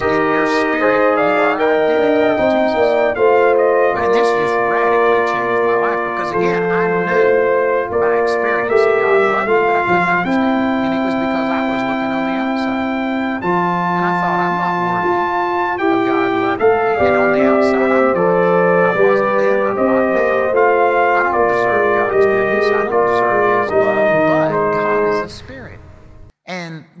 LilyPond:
<<
  \new Staff \with { instrumentName = "trumpet" } { \time 4/4 \tempo 4 = 76 dis''4. f''8 g''2 | f''8 dis''8 d''2. | c''2 d''4 e''4 | f''4 g''2.~ |
g''4 a''2. | g''4 f''4 e''4 d''4~ | d''4 dis''4 f''4 d''4 | dis''4 d''4 dis''4 c''4 | }
  \new Staff \with { instrumentName = "horn" } { \time 4/4 ais'4 c''8 d''8 dis''4. d''8 | c''4 ais'2. | a'4 c''4 ais'2 | c''1~ |
c''1~ | c''4. d''4 c''4. | b'4 c''2 ais'4~ | ais'2.~ ais'8 gis'8 | }
  \new Staff \with { instrumentName = "trombone" } { \time 4/4 g'4 gis'4 ais'4 dis'4 | f'1~ | f'2. g'4 | f'4 e'2.~ |
e'4 f'2. | g'4 a'8 g'4. a'4 | g'2 f'2 | g'4 f'4 dis'2 | }
  \new Staff \with { instrumentName = "tuba" } { \time 4/4 dis'2~ dis'8 d'8 c'8 ais8 | a4 ais2. | f4 a4 ais4 a8 g8 | a8 f8 c'2.~ |
c'4 f2 f'4 | e'4 a8 b8 c'4 f4 | g4 c'8 ais8 a4 ais8 gis8 | g8 gis8 ais8 gis8 g8 dis8 gis4 | }
>>